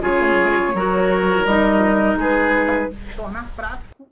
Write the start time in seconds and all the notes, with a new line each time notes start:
0.00 C#3 F4 G#4 C#5
0.74 F#3 F#4 A#4
1.44 G3 D#4 D#5
2.15 G#3 G#4
2.21 B4